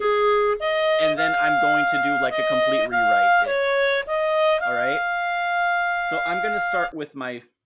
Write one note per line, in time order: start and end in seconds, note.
0.00 0.57 G#4
0.59 1.16 D#5
1.16 2.29 F5
2.29 2.87 D#5
2.91 3.46 F5
3.46 4.03 C#5
4.06 4.60 D#5
4.60 6.90 F5